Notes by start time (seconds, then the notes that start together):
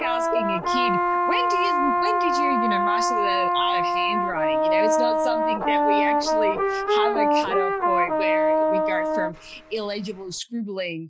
0.00 E4
0.64 F4
4.34 D#4
5.63 D4
6.24 D#4
6.57 G4
6.86 G#4
7.15 D4
7.50 G4
7.81 F4
8.08 D#4